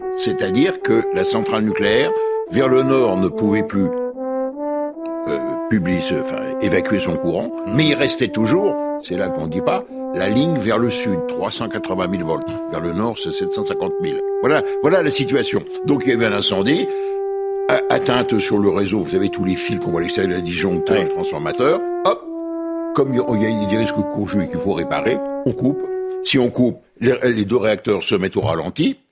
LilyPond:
\new Staff \with { instrumentName = "horn" } { \time 4/4 \tempo 4 = 73 fis'4 g'4 a'4 e'4 | a8 b8 c'8 d'8 e'4 c'4~ | c'4 e'4 d'4 c'8 b8 | c'4 b4 e'2 |
g'2. fis'4 | g'2. f'4~ | f'4 g'4 f'4 e'4 | d'4. cis'16 b16 cis'4 fis'4 | }